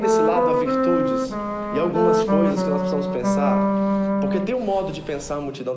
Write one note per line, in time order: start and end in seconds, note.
0.00 0.32 A3
0.32 0.64 B3
0.64 1.28 C4
1.30 1.92 G#3
1.92 2.24 A3
2.26 2.54 G3
2.54 3.18 F#3
3.22 4.49 G3